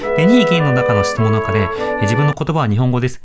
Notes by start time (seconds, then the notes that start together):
0.00 G#3 B3 B4 E5
0.59 D5
1.16 A3 E4 A4 C#5
1.75 B3 D4 D5
2.03 G#4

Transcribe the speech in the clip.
で、2位議員の中の質問の中で、え自分の言葉は日本語です。